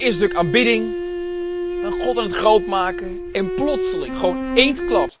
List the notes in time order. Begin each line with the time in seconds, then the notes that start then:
0.00 F4
3.33 F#4
4.05 C4
4.77 F4